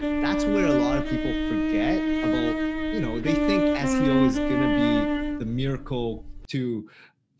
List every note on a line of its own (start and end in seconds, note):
0.00 1.04 D4
1.04 3.22 D#4
3.25 3.79 D4
3.80 4.33 C4
4.33 5.42 D4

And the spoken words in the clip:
that's where a lot of people forget about you know they think seo is going to be the miracle to